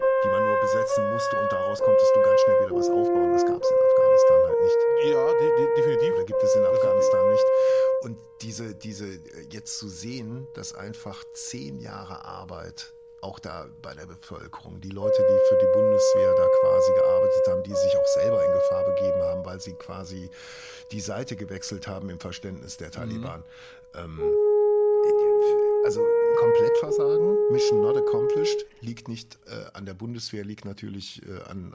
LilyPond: \new Staff \with { instrumentName = "horn" } { \time 4/4 \tempo 4 = 67 c''4 cis''4 c''4 f'4 | c''4 ais'2 c''4~ | c''4 ais'2.~ | ais'1~ |
ais'8. c''2. cis''16~ | cis''4.~ cis''16 b'2~ b'16~ | b'2. gis'4~ | gis'4 ais'4 gis'2 | }